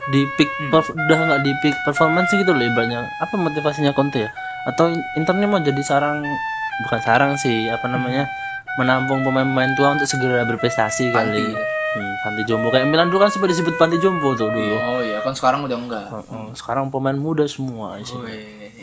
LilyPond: \new Staff \with { instrumentName = "trumpet" } { \time 4/4 \tempo 4 = 125 cis''2 f''4 fis''4 | f''4 fis''4 gis''2~ | gis''4 fis''2.~ | fis''4 a''4 g''2~ |
g''2 fis''4 e''8 fis''8 | g''4 fis''4 e''2 | dis''4 fis''4 dis''4 cis''4 | b'4 cis''4 dis''2 | }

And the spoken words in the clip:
di peak perf- udah nggak di peak performance gitu loh ibaratnya apa motivasinya Conte ya atau in- Internya mau jadi sarang bukan sarang sih apa namanya menampung pemain-pemain tua untuk segera berprestasi kali. Gitu. hmm, panti jompo. Kayak Milan dulu kan sempat disebut panti jompo tuh dulu. Oh iya kan sekarang udah enggak. Oh, sekarang pemain muda semua sih